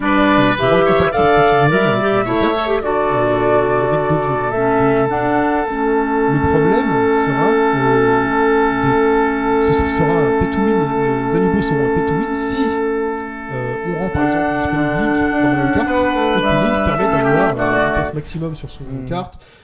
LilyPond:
<<
  \new Staff \with { instrumentName = "flute" } { \time 4/4 \tempo 4 = 106 d''4 e''4 f''4 e''4~ | e''4 d''2. | e''4 fis''4 e''2~ | e''1~ |
e''1~ | e''1~ | e''4 fis''2.~ | fis''4 e''2 d''4 | }
  \new Staff \with { instrumentName = "oboe" } { \time 4/4 b'4. cis''8 d''2 | cis''4 a'2.~ | a'1~ | a'1~ |
a'1~ | a'1~ | a'1 | b'2 a'8 g'8 fis'4 | }
  \new Staff \with { instrumentName = "clarinet" } { \time 4/4 d'4 g'4 a'4 ais'8 g'8 | e'8 a'16 g'16 fis'2. | cis'4 d'4 cis'2~ | cis'1~ |
cis'1~ | cis'1~ | cis'4 d'2.~ | d'2 cis'4 a4 | }
  \new Staff \with { instrumentName = "bassoon" } { \time 4/4 g4 e4 d4 g4 | a4 d2. | a4 d'4 a2~ | a1~ |
a1~ | a1~ | a4 d'4 d4 d'8 cis'8 | b8 a8 g4 a4 d4 | }
>>